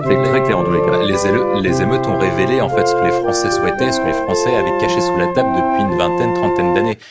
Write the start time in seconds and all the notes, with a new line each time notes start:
0.00 C3 G4 C5 E5
0.56 F3 A4 D5
1.09 G3 G4 B4
1.38 F4
1.60 C3 E4 G4 C5
2.66 A3 F4 C5 F5
3.21 A#3 D5 G5
3.50 G3
3.76 C4 E4 C5
4.03 A#3
4.25 A3 F4 A5
4.55 G3
4.83 F3
5.34 C4 E4 G5
5.87 F3 F4 A5
6.44 F4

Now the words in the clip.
C'est très clair en tous les cas. Bah, les, émeutes ont révélé en fait ce que les Français souhaitaient, ce que les Français avaient caché sous la table depuis une vingtaine, trentaine d'années.